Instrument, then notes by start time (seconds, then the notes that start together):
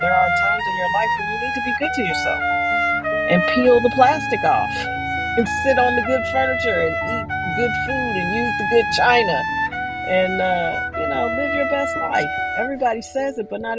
trumpet
0.00 F5
0.58 A#5
1.18 G#5
1.81 F#5
2.40 F5
3.03 D#5
3.64 G#5
4.83 F#5
5.44 G#5
6.04 E5
7.28 F#5
7.88 G#5
9.08 A5
9.71 F#5
10.92 E5
12.11 F#5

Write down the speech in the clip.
there are times in your life when you need to be good to yourself and peel the plastic off and sit on the good furniture and eat good food and use the good china and uh, you know live your best life. Everybody says it but not